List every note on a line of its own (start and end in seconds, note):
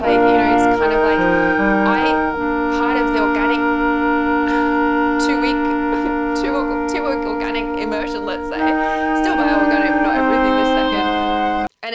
0.00 0.78 A#2
0.00 0.78 D4
0.00 10.13 A#4
0.00 0.78 F5
0.78 1.16 D#3
0.78 2.34 D#4
0.78 2.32 G5
1.16 1.55 F3
1.57 1.96 G3
1.99 2.33 D#3
2.32 8.55 A#3
2.32 8.56 D4
2.32 8.56 F5
8.55 9.33 D#4
8.55 11.67 D#4
8.55 10.92 G5
9.36 10.13 D4
10.13 10.90 C4
10.13 11.67 C5
10.90 11.67 G#3
10.90 11.67 F#5